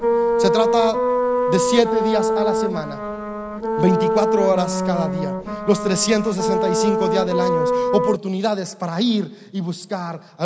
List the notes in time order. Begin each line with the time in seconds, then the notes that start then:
0.00 A#3
0.91 B3
1.83 A3
2.70 G#3
3.61 A3
4.51 F#3
5.45 G#3
6.36 A3
7.27 B3